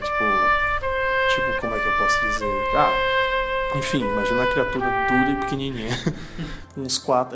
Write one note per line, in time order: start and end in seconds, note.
0.00 0.80 D5
0.81 1.61 C5
1.61 2.40 D5
2.40 4.00 C5
4.00 4.79 B4
4.79 5.59 G4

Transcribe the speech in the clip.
Tipo, tipo, como é que eu posso dizer? Ah, enfim, imagina uma criatura dura e pequenininha. Uns quatro.